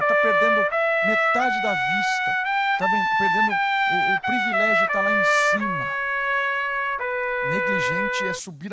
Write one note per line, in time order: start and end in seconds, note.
0.00 0.70 D5
0.71 1.40 E5
1.40 2.45 F#5
2.45 2.79 G5
2.81 3.49 A5
3.49 4.19 G5
4.23 4.53 F#5
4.53 4.87 E5
4.88 5.58 D5
5.59 6.99 C#5
6.99 8.38 B4